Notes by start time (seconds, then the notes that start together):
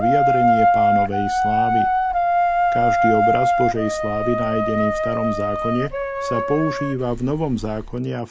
0.00 F5
1.10 F#5
2.13 F5
3.75 D#5
5.90 C#5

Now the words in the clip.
vyjadrenie pánovej slávy. Každý obraz Božej slávy nájdený v starom zákone sa používa v novom zákone a v